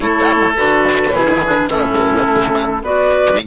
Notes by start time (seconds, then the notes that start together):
0.00 A3 E4 A4 C#5
0.56 D3 F#4 B4
1.12 E3 E4 G#4
1.43 D4
1.69 A2 C#4 E4 A4
2.25 A3
2.82 B3 F#4 B4 D5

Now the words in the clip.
Gintama, así que habrá un momento donde One Punch Man también